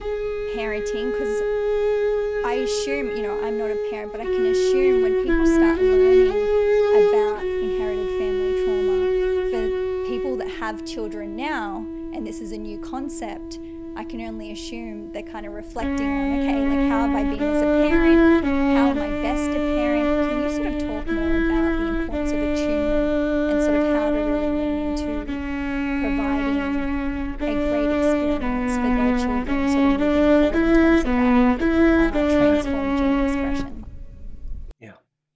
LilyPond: \new Staff \with { instrumentName = "viola" } { \time 4/4 \tempo 4 = 57 gis'1 | fis'4 e'8 fis'8 gis'4 fis'4~ | fis'2 e'2~ | e'2. cis'4~ |
cis'8 d'8 e'8 cis'8 d'2 | e'4 d'2. | cis'2 d'4 b4 | cis'8 d'8 e'8 b8 e'8 d'8 cis'4 | }